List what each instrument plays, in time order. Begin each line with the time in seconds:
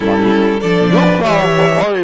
0.00 cello G3, viola C#4, violin E4 A4
0.60 cello F3, viola D4, violin A4 D5
0.94 violin B4
1.22 cello E3, viola G4, violin C#5 E5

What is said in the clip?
money, Yuchal